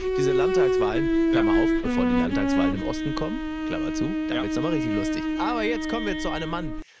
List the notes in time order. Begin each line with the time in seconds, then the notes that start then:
0.00 F#4
0.92 E4
1.83 B3
2.29 C#4
2.76 D#4